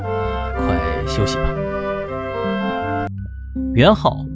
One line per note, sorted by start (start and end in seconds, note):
0.00 0.53 A3
0.00 0.53 A4
0.00 0.53 C5
0.00 1.03 F5
0.53 1.04 B3
0.53 2.58 G4
0.53 1.04 D5
1.04 1.54 C4
1.04 1.55 C5
1.04 1.56 E5
1.54 2.05 G3
1.54 2.06 B4
1.54 2.07 D5
2.07 2.32 C4
2.07 3.07 C5
2.07 2.60 E5
2.32 2.57 A#3
2.58 3.07 A3
2.58 2.82 C4
2.58 3.07 F5
2.82 3.07 D4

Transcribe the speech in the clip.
快休息吧。袁浩